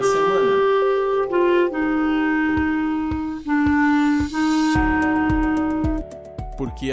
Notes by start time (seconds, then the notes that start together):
0.00 G4
1.29 F4
1.69 D#4
3.45 D4
4.30 D#4